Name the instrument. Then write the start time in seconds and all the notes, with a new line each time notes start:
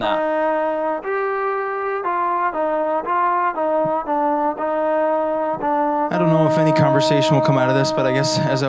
trombone
0.01 D#4
1.03 G4
2.04 F4
2.53 D#4
3.04 F4
3.55 D#4
4.05 D4
4.58 D#4
5.61 D4
6.11 D#4